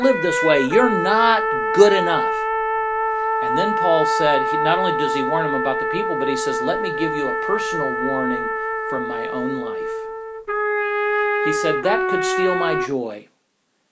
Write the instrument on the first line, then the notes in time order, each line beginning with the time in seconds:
trumpet
0.00 B4
0.70 A4
10.47 G#4
11.83 F#4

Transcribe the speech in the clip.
live this way, you're not good enough. And then Paul said, he, not only does he warn him about the people, but he says, Let me give you a personal warning from my own life. He said, That could steal my joy.